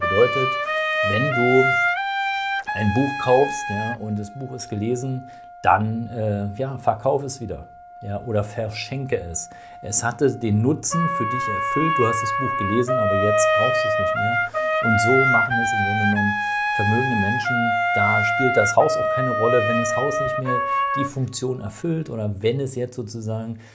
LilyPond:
\new Staff \with { instrumentName = "trumpet" } { \time 4/4 \tempo 4 = 91 d''4 dis''4 f''4 g''4 | gis''2 f''2~ | f''1~ | f''1~ |
f''8 cis''2. dis''8~ | dis''4. f''8 dis''8 f''4 g''8~ | g''8 gis''2 f''4.~ | f''8 dis''2~ dis''8 cis''4 | }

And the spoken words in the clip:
Bedeutet, wenn du ein Buch kaufst ja, und das Buch ist gelesen, dann äh, ja, verkauf es wieder ja, oder verschenke es. Es hatte den Nutzen für dich erfüllt, du hast das Buch gelesen, aber jetzt brauchst du es nicht mehr. Und so machen es im Grunde genommen vermögende Menschen. Da spielt das Haus auch keine Rolle, wenn das Haus nicht mehr die Funktion erfüllt oder wenn es jetzt sozusagen